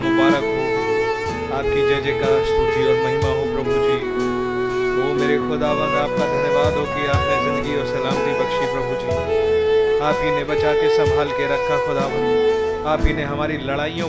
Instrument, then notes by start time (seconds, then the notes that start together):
violin
0.01 E4
0.39 A4
1.62 G#4
2.03 A4
3.63 G#4
4.01 F#4
5.64 C#5
6.06 B4
6.84 C#5
7.65 B4
9.26 A4
10.03 B4
10.48 A4
11.26 B4
12.09 A4